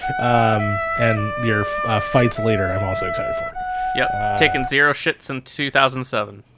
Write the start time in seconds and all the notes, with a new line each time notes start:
0.00 F#5
0.58 E5
1.16 D5
2.34 E5
3.52 F#5